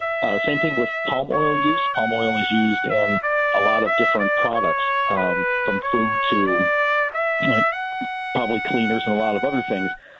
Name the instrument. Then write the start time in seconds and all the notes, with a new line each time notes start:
trumpet
0.00 E5
1.31 C#5
1.94 F#5
2.89 E5
3.22 D5
3.85 E5
4.18 D5
4.53 C#5
5.16 B4
5.82 C#5
6.45 D5
7.13 E5
7.72 F#5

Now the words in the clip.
Same thing with palm oil use. Palm oil is used in a lot of different products, um, from food to like probably cleaners and a lot of other things.